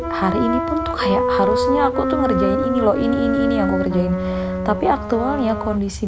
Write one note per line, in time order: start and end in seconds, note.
0.00 0.97 E4
0.98 1.92 B3
1.92 2.89 C4
2.91 3.88 C#4
3.89 4.83 F#3
4.83 5.78 G#3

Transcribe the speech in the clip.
hari ini pun tuh kayak harusnya aku tuh ngerjain ini loh ini ini ini yang aku kerjain. Tapi aktualnya kondisi